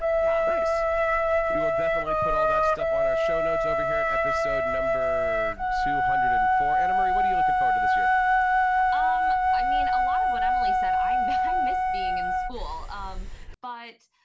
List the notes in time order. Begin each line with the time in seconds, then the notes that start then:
0.00 E5
2.05 D#5
2.77 E5
5.57 F#5